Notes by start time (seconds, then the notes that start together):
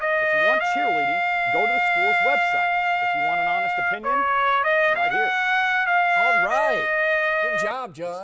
0.00 D#5
0.60 F5
4.03 C#5
4.63 D#5
4.95 F5
5.10 F#5
5.86 F5
6.49 D#5